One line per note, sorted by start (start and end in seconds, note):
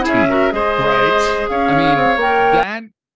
0.00 0.24 E4
0.00 0.28 G#4
0.06 0.52 C#4
0.06 0.52 E5
0.28 0.50 F#4
0.28 0.52 A#4
0.50 1.47 G#3
0.50 2.17 G#4
0.50 1.50 C5
0.50 1.47 D#5
1.48 1.95 C#4
1.48 2.63 C#5
1.48 2.19 F5
1.95 2.16 C4
2.16 2.63 A#3
2.16 2.63 A#4
2.16 2.63 G5